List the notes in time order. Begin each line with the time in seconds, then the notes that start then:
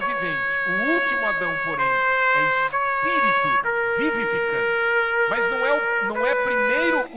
0.00 C#5
1.78 C5
2.71 C#5
3.64 A#4
6.14 B4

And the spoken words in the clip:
vivente. O último Adão, porém, é espírito vivificante. Mas não é, o, não é primeiro